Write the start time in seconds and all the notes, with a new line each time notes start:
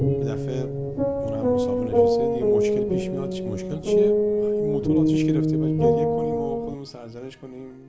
0.00 C#3
0.97 C#4
1.42 B3
1.92 A#3
2.40 G#3
2.88 F#3
3.85 G#3
4.84 D#3
5.78 A#3